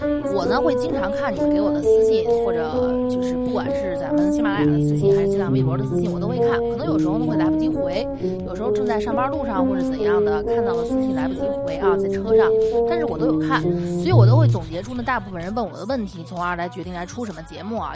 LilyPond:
\new Staff \with { instrumentName = "tuba" } { \time 4/4 \tempo 4 = 132 d'8 cis'8 b4 cis'4 d'4 | a4 ais4 b2 | cis'4 d'4 d4 g4 | c4 f4 ais4 dis4 |
dis'4 cis'4 fis4 gis4 | cis'4 c'4 gis4 ais4 | c'4 cis'4 g4 a4 | ais4 dis4 f4 ais,4 | }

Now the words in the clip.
我呢会经常看你们给我的私信，或者就是不管是咱们喜马拉雅的私信，还是新浪微博的私信，我都会看。可能有时候呢会来不及回，有时候正在上班路上或者怎样的，看到了私信来不及回啊，在车上，但是我都有看，所以我都会总结出呢大部分人问我的问题，从而来决定来出什么节目啊。